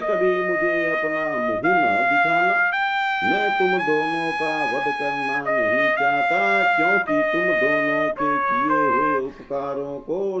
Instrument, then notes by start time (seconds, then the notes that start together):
trumpet
0.00 D#5
1.63 F5
2.72 G5
3.78 G#5
5.44 D#5
5.97 F5
7.06 D#5
8.16 C#5
8.69 C5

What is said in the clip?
कभी मुझे अपना मुँह न दिखाना। मैं तुम दोनों का वध करना नहीं चाहता क्योंकि तुम दोनों के किए हुए उपकारों को